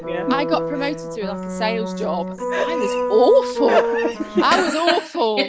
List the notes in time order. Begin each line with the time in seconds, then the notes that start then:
0.00 E3
1.20 F#3
2.37 B3
3.53 A#3
4.13 G#3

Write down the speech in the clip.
Yeah. I got promoted to like a sales job, and I was awful. I was awful.